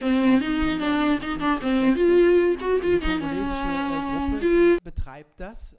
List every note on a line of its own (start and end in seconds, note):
0.01 0.40 C4
0.40 0.79 D#4
0.79 1.19 D4
1.22 1.39 D#4
1.39 1.59 D4
1.61 1.95 C4
1.95 2.55 F4
2.60 2.80 F#4
2.82 3.01 F4
3.01 3.19 D#4
3.19 4.39 C#4
4.41 4.78 F4